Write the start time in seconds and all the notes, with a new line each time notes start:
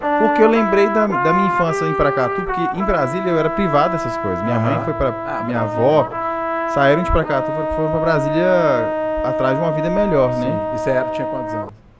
0.02 D4
0.54 E4
1.11 F4
1.67 G4
2.47 F#4
2.79 E4
5.54 D#4
6.10 E4
7.22 D#4